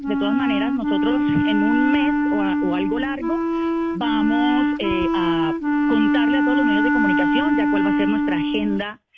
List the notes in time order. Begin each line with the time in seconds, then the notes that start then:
0.00 C#4
0.79 D4
3.18 E4
3.98 D4
4.80 E4
5.59 D4